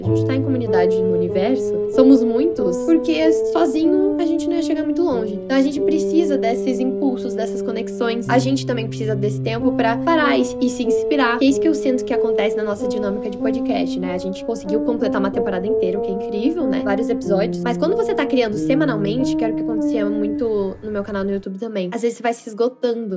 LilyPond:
\new Staff \with { instrumentName = "tuba" } { \time 4/4 \tempo 4 = 94 a,4 a4 gis4 a4 | b4 a4 d'2 | fis4 g2.~ | g4 c2 c'4 |
b4 a4 gis4 a4 | b4 c'4 cis'4 d'8 c'8 | ais8 a8 ais4 c'4 f4 | ais4 dis4 dis'4 d'4 | }